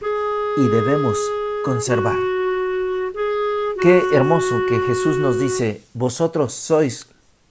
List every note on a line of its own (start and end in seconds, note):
0.01 1.86 G#4
1.86 3.11 F#4
3.13 3.75 G#4
3.75 5.62 F#4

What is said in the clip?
y debemos conservar. Qué hermoso que Jesús nos dice, vosotros sois